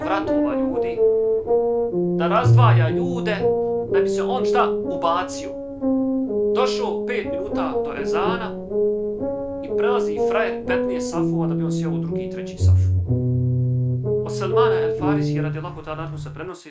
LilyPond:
\new Staff \with { instrumentName = "tuba" } { \time 4/4 \tempo 4 = 124 dis'8 d'8 c'8 ais8 a4 ais4 | f4 ais,4 f4 ais4 | g4 gis4 cis'2 | c'4 gis2 cis'8 c'8 |
ais8 gis8 fis4 gis4 cis'4 | gis4 ais4 b4 e4~ | e4 fis4 fis,4 b,4~ | b,4 gis4 a4 d4 | }